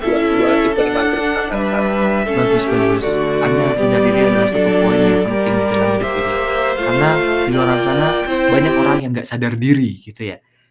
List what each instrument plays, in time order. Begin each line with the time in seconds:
0.00 cello C#4, viola E4, violin A4 E5
0.74 viola D4, cello D4, violin F#5
1.51 cello G3, violin B4 E5
2.24 cello A3, viola C#4, violin A4
2.66 violin G4
3.01 cello D3, viola A3, violin F#4 D5
3.75 cello G3, viola B3, violin G4
4.50 cello F#3, viola D4, violin A4
5.25 cello G3, viola G4, violin A#4
6.00 cello A#3, violin C5 E5
6.75 cello A3, viola F4, violin F5
7.49 cello A#3, violin D5 G5
8.25 cello C4, viola E4, violin C5
8.64 violin G4